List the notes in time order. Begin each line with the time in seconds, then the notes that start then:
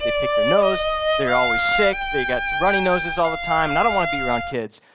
0.00 D5
0.62 D#5
1.27 F5
1.92 G5
3.23 F5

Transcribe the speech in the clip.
They pick their nose, they're always sick, they got runny noses all the time, and I don't want to be around kids.